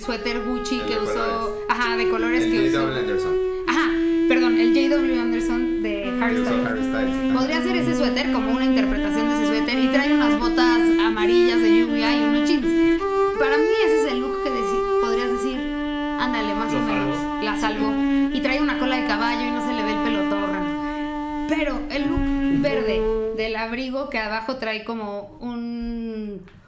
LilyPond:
\new Staff \with { instrumentName = "viola" } { \time 4/4 \tempo 4 = 82 gis'2~ gis'8 fis'8 e'4 | fis'4 e'2.~ | e'16 b4 c'4 b4 c'8.~ | c'16 d'4 c'8 d'8 e'4 f'8 e'16~ |
e'16 d'4 e'8 g'8 a'4 g'8.~ | g'4~ g'16 d'2~ d'8.~ | d'16 cis'8. d'2.~ | d'2 cis'4 a4 | }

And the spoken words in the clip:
suéter Gucci El que usó. colores. Ajá, de colores El que usó. J.W. Anderson, Ajá, perdón, el J.W. Anderson de Harry que usó Styles. Harry Styles. Ajá. Podría ser ese suéter como una interpretación de ese suéter y trae unas botas amarillas de lluvia y unos jeans. Para mí ese es el look que deci- podrías decir, ándale, más Lo o menos, salvo. la salvo. Y trae una cola de caballo y no se le ve el pelo todo horrendo. Pero el look verde del abrigo que abajo trae como un,